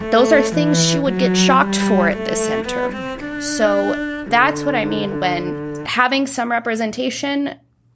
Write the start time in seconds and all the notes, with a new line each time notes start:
0.00 A3
0.52 E3
1.06 F#3
1.59 G3
2.13 A3
2.65 B3
2.92 C4
3.19 D4
4.28 D3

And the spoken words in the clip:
Those are things she would get shocked for at this center. Oh my so that's what I mean when having some representation